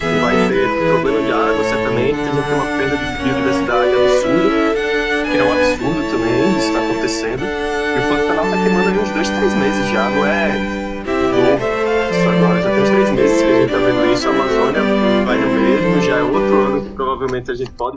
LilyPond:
<<
  \new Staff \with { instrumentName = "violin" } { \time 4/4 \tempo 4 = 114 e''4 b'4 cis''2 | fis''2. d''4 | e''4 fis''4 gis''4 a''4~ | a''2 fis''2 |
a''4 g''2.~ | g''4 e''8 d''8 e''8 f''8 d''4~ | d''4 c''4 d''4 e''4 | d''4 c''2 b'4 | }
  \new Staff \with { instrumentName = "violin" } { \time 4/4 gis'8 a'8 b'8 gis'8 a'2~ | a'2 cis''4 b'4~ | b'8 a'4. b'4 cis''4~ | cis''2 a'2~ |
a'4 b'2.~ | b'4 g'4 c''2 | b'4 a'4 g'8 f'8 e'8 fis'8 | g'8 f'8 e'4 a'4 g'4 | }
  \new Staff \with { instrumentName = "viola" } { \time 4/4 b4 e'2. | d'2 cis'4 fis'4 | e'4 d'2 e'4~ | e'2 d'2~ |
d'1~ | d'4 e'4 a'2 | g'4 e'4 d'4 g8 a8 | b4 c'4 d'2 | }
  \new Staff \with { instrumentName = "cello" } { \time 4/4 e8 fis8 gis8 e8 a4 a,4 | d4 d'4 ais4 b4 | cis'4 d'4 b4 a4~ | a2 d'2 |
fis4 g2.~ | g4 c'8 b8 a4 f4 | g4 a4 b4 c'4 | g4 a8 g8 f8 d8 g4 | }
>>